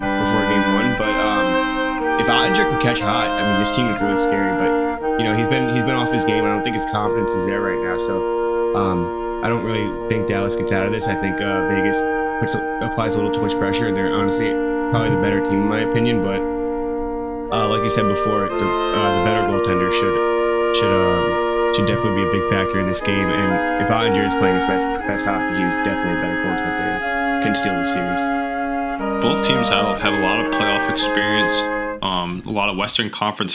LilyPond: <<
  \new Staff \with { instrumentName = "flute" } { \time 4/4 \tempo 4 = 60 g''2. f''4~ | f''4 g''2 d''4~ | d''2. g''4~ | g''4 f''2.~ |
f''4. d''4 dis''8 f''8 d''8~ | d''2. dis''8 f''8 | fis''4 gis''4. fis''8 f''4~ | f''4 dis''4 cis''4 c''4 | }
  \new Staff \with { instrumentName = "oboe" } { \time 4/4 b'4 c''4 g'4 c''4 | ais'1~ | ais'1~ | ais'1~ |
ais'2~ ais'8 c''4 ais'8~ | ais'2. gis'4 | ais'4 gis'2.~ | gis'4 ais'4 gis'8 g'8 gis'4 | }
  \new Staff \with { instrumentName = "clarinet" } { \time 4/4 d'4 dis'2. | d'4 dis'2 f'4~ | f'2. dis'4~ | dis'4 d'2.~ |
d'4. g'4 f'4.~ | f'2. dis'4 | cis'4 dis'2 cis'4~ | cis'4. ais8 dis'2 | }
  \new Staff \with { instrumentName = "bassoon" } { \time 4/4 g4 c'4 ais4 gis4 | ais4 dis2 ais4~ | ais2 ais,4 dis4~ | dis4 ais2.~ |
ais2~ ais8 a4 ais8~ | ais2. b4 | ais4 c'2 cis'4~ | cis'4 g4 dis4 gis4 | }
>>